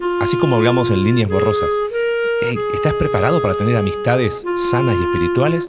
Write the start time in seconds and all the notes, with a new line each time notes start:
0.00 F4
1.27 G#4
1.90 A#4
2.53 G#4
4.43 F4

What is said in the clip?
así como hablamos en líneas borrosas, hey, ¿estás preparado para tener amistades sanas y espirituales?